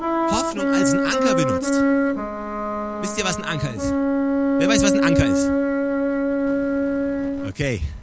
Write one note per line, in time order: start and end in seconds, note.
0.00 0.54 E4
0.56 1.09 C#4
1.10 1.61 C4
1.61 2.15 C#4
2.16 3.75 G#3
3.75 7.50 C#4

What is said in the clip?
Hoffnung als ein Anker benutzt? Wisst ihr, was ein Anker ist? Wer weiß, was ein Anker ist? Okay,